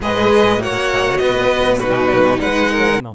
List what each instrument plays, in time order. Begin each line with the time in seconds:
0.01 cello G#3, viola G#4, violin B4 D#5
0.58 cello A#3, viola F#4, violin C#5 F#5
1.17 cello B3, violin B4 D#5
1.78 cello B2, viola D#4, violin F#4 B4
2.41 cello G#3, violin B4 F#5
2.71 violin A#4